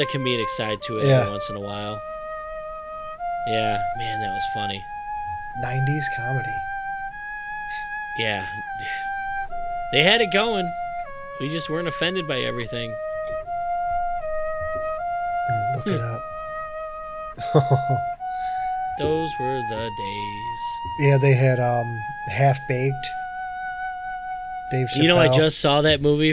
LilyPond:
\new Staff \with { instrumentName = "flute" } { \time 4/4 \tempo 4 = 76 c''4 d''4 dis''2 | f''4 g''4 gis''4 g''4~ | g''4 gis''2 g''4 | f''2 cis''2 |
dis''4 f''4 dis''4 f''4 | dis''2 f''4 fis''4 | gis''4 ais''2 gis''4~ | gis''4 fis''2. | }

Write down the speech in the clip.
a comedic side to it Yeah. every once in a while. Yeah, man, that was funny. 90s comedy. Yeah. They had it going. We just weren't offended by everything. I'm gonna look Hmm. it up. Those were the days. yeah, they had um half baked. Dave Chappelle. You know, I just saw that movie